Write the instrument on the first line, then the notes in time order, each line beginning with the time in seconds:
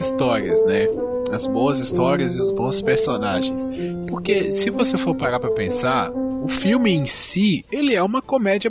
tuba
0.00 C4
0.47 A3
0.96 B3
1.42 C4
1.90 F3
2.37 G3
2.83 A3
3.06 B3
3.30 C4
3.76 F3
4.25 G3
4.72 C4
5.20 B3
5.42 A3
5.67 B3
6.14 C4
6.61 C#4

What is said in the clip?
histórias, né? As boas histórias e os bons personagens. Porque se você for parar pra pensar, o filme em si, ele é uma comédia